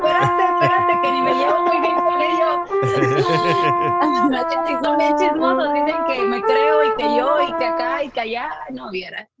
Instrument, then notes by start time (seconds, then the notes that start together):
trombone
0.00 F4
2.70 G4
3.23 F4
4.31 E4
4.83 D4
5.40 C4
5.63 D4
5.89 E4
6.17 G4
6.43 A4
6.99 D4
7.24 E4
7.37 F4
7.49 E4